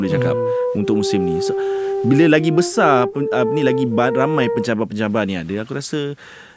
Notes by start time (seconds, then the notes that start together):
0.00 B4
0.78 G4
2.34 F4
2.72 G4
3.12 A4
3.90 A#4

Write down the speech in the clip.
boleh cakap uh-huh. untuk musim ni. So bila lagi besar uh, ni lagi ramai pencabar-pencabar ni ada, aku rasa